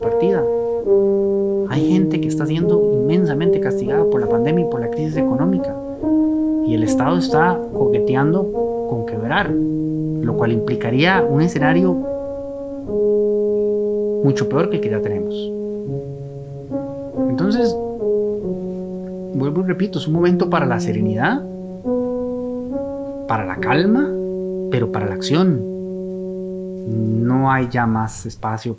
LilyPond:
\new Staff \with { instrumentName = "tuba" } { \time 4/4 \tempo 4 = 70 ais4 g4 dis4 gis4 | g8 gis8 ais4 c'8 cis'8 dis'4 | c'8 ais8 gis4 ais4 dis4 | gis4 ais8 c'8 cis'4 gis4~ |
gis2~ gis8 cis4 cis'8 | c'8 ais8 gis8 fis2 f8~ | f8 fis4 b4 cis'4 fis8~ | fis1 | }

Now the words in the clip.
partida. Hay gente que está siendo inmensamente castigada por la pandemia y por la crisis económica. Y el Estado está coqueteando con quebrar, lo cual implicaría un escenario mucho peor que el que ya tenemos. Entonces, vuelvo y repito, es un momento para la serenidad, para la calma, pero para la acción. No hay ya más espacio